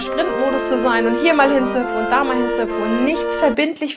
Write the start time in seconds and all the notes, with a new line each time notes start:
0.00 C4 G4 C5
0.06 D#5
0.25 A#3
0.47 A3 F4
0.91 A#3 A#4 D5
1.35 A3 G4
1.57 G3 D#5
1.78 A3 F4 C5 F5
2.21 A#3 A#4 D5
2.66 A3 C5 D#5
3.11 A#3 A#4 D5